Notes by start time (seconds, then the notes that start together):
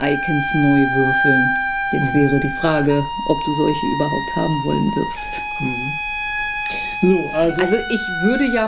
0.00 G5
2.88 A#5
5.16 G#5
7.48 F#5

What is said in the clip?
Icons neu würfeln. Jetzt wäre die Frage, ob du solche überhaupt haben wollen wirst. so, also, Also ich würde ja